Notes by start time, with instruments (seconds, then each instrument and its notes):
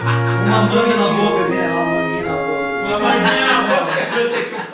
0.00 tuba A#2, trombone C#4, horn F4, trumpet A#4
0.76 tuba A#3, trombone F4, horn A#4, trumpet C#5
1.46 tuba C4, trombone D#4, trumpet D#5
1.91 horn G#4
2.22 trombone C#4, tuba C#4, trumpet F5
2.98 tuba C4, trombone D#4, trumpet D#5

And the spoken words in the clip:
Com uma Ah, manga na boca, assim, né? Uma manguinha na boca, assim. Uma manguinha na boca.